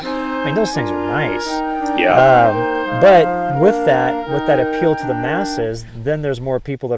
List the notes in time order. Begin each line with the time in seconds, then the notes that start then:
0.00 C4 D#4 C5 G#5
0.71 D4 F4 A#4
1.43 D#4 G5
1.79 D4
2.15 C4 C5
2.51 A#3
2.85 G#3 F5
3.22 F3
3.54 A#3 D4 A#4
4.24 D#3 D#4 G5
4.97 D4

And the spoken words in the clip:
I mean, those things are nice. Yeah. Um, but with that, with that appeal to the masses, then there's more people that